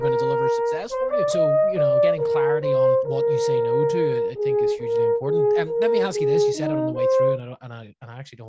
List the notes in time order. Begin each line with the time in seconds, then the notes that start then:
0.00 A#4
0.89 C5
1.09 D5
1.31 D#5
1.75 D5
2.18 A#4
2.61 C5
3.04 A#4
4.35 G#4
4.79 A#4
5.22 G#4
5.66 A#4
6.11 G#4
6.54 D#4
6.94 C5